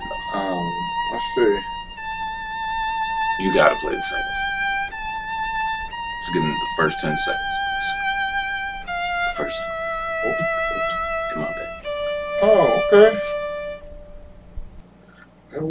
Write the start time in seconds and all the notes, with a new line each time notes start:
0.00 A#5
1.96 A5
3.91 G5
4.91 A5
5.90 A#5
6.87 G5
8.87 F5
9.34 E5
11.83 D5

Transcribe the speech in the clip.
though? Um, let's see. You gotta play the single. Let's get into the first 10 seconds of the single. The first single. Oops. In my bed. Oh, okay. Where